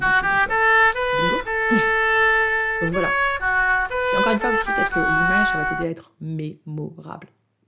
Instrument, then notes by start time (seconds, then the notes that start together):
oboe
0.00 F#4
0.22 G4
0.49 A4
0.94 B4
1.45 A4
2.92 C#5
3.40 F#4
3.90 B4
4.39 A4
4.65 G4
4.90 F#4